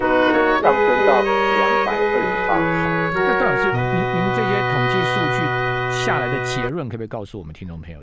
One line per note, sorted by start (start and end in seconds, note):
0.00 0.30 B3
0.00 0.61 D#4
0.00 0.61 F#4
0.00 0.33 B4
0.32 0.60 A#3
0.32 0.62 C#5
0.60 0.91 G#3
0.60 1.23 G#4
0.60 1.24 B4
0.60 2.49 D#5
0.96 1.88 G3
1.24 1.86 A#4
1.24 1.86 C#5
1.86 2.19 G#3
1.86 3.11 G#4
1.86 3.11 B4
2.20 2.50 F#3
2.50 3.12 E3
2.50 3.73 C#5
3.12 3.71 F#3
3.12 6.69 F#4
3.12 3.76 A#4
3.71 6.68 B2
3.71 6.69 B4
3.71 6.69 D#5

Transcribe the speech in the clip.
就上升到两百二十八。好，那段老师，您您这些统计数据下来的结论，可不可以告诉我们听众朋友？